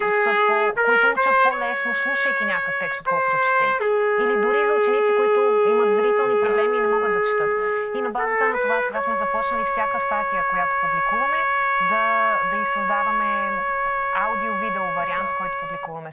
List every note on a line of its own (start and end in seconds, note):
0.00 0.75 G#4
0.76 1.14 A#4
1.16 1.50 C5
1.50 3.02 C#5
3.06 3.80 C5
3.80 8.16 G#4
8.17 8.53 A4
8.53 8.91 B4
8.93 15.94 C#5